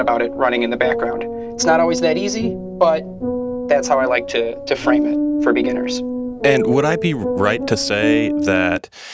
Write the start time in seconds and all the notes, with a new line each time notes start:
0.00 C#4
0.81 A#3
1.60 B3
2.40 F#3
3.20 B3
4.00 C#4
4.83 D4
5.62 B3
6.40 A3
7.22 B3
7.59 C#4
8.00 D4